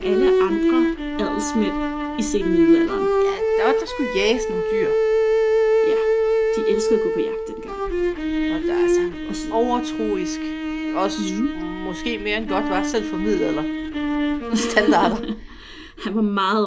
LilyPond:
\new Staff \with { instrumentName = "viola" } { \time 4/4 \tempo 4 = 125 fis'4 e'4 d'2~ | d'4 e'4 g'4 a'4 | b'4 a'2.~ | a'1 |
g'8 f'8 dis'4 f'4 dis'4~ | dis'1~ | dis'2 d'4 dis'4~ | dis'4 d'4 ais2 | }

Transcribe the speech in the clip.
alle andre adelsmænd i senmiddelalderen. Ja, der, der skulle jages nogle dyr. Ja, de elskede at gå på jagt dengang. Og der, altså, han var Altså- overtroisk. Også Mhm. mm. måske mere end godt var, selv for middelalder. Standarder. Han var meget